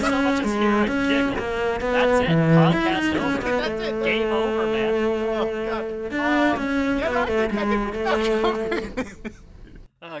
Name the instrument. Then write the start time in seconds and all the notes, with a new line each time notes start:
cello
0.00 C#4
0.43 G#3
0.87 C#4
1.38 A#3
1.80 B3
2.27 E3
2.72 E4
2.93 D#4
3.18 C#4
3.41 B3
3.63 A3
6.10 D4
6.56 C#4
7.06 B3
7.27 A3
7.50 G#3
7.92 A3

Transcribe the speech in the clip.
so much as hear a giggle, that's it. Podcast over. That's it. That- Game over, man. Oh God. Um. Yeah. No. I think I think we've about covered. Oh